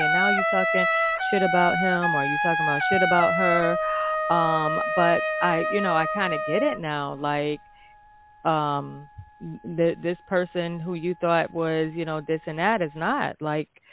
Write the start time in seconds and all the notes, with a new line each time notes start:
0.00 F#5
0.37 E5
1.18 F#5
2.01 G#5
2.80 F#5
3.20 E5
3.61 D#5
6.79 G#5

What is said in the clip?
And now you talking shit about him or you talking about shit about her. Um but i you know i kind of get it now like um th- this person who you thought was you know this and that is not like